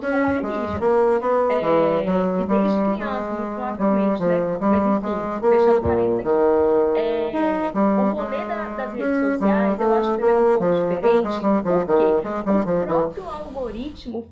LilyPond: \new Staff \with { instrumentName = "bassoon" } { \time 4/4 \tempo 4 = 147 cis'4 gis4 ais4 b4 | e4 fis4 g4~ g16 gis8.~ | gis4~ gis16 g4 f4 g8.~ | g16 gis4 ais4 ais,4 dis8.~ |
dis2 dis'4 g4 | gis2 cis'4 g4 | a4 ais4 f4 ais8 gis8 | g8 f8 dis4 gis8 g8 f8 e8 | }